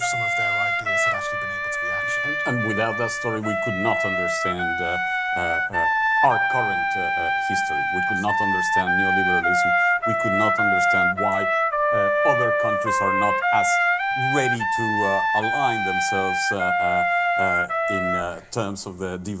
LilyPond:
\new Staff \with { instrumentName = "trumpet" } { \time 4/4 \tempo 4 = 105 f''4. e''8 d''2~ | d''2 e''2 | fis''2 a''4 g''4~ | g''2~ g''8 a''4 g''8~ |
g''8 f''4 e''4 f''4 e''8~ | e''8 d''2 c''4 f''8~ | f''8 g''4 a''4. g''4~ | g''4 f''2 e''4 | }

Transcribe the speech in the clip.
some of their ideas had actually been able to be actioned. And, and without that story, we could not understand uh, uh, uh, our current uh, uh, history. We could not understand neoliberalism. We could not understand why uh, other countries are not as ready to align themselves in terms of the,